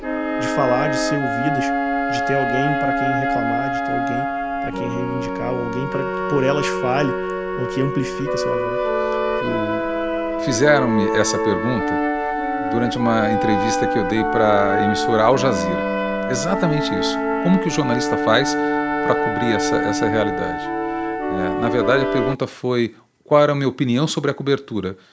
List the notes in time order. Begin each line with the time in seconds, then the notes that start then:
0.00 C4 D#4 G#4 D#5
1.18 C#4 F5
3.57 C#3
4.71 F#3 A#4 C#5
5.88 F#4
8.23 B3 B4 D5
8.82 A3
9.43 G#3 E4 E5
10.59 A3 A4 C#5
11.75 D4 F#5
12.37 C#4
12.94 B3 B4 G5
14.13 A3 F#4 F#5
15.30 G3 B4 E5
16.46 A3 C#4 A4
17.66 D3 D4 F#5
20.61 E4
21.17 D4 F#4
21.75 G4 B4 E5